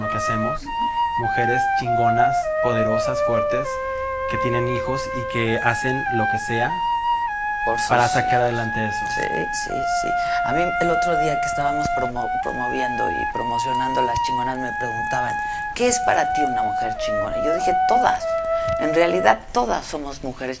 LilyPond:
\new Staff \with { instrumentName = "flute" } { \time 4/4 \tempo 4 = 99 dis''4 ais''4 g''4 f''4 | dis''4 d''4 c''2~ | c''4 gis''4 g''8 gis''8 ais''4 | gis''4 fis''4 gis''2 |
f''1 | fis''8 gis''4. ais''2 | gis''2 fis''2 | dis''8 e''8 fis''4 e''2 | }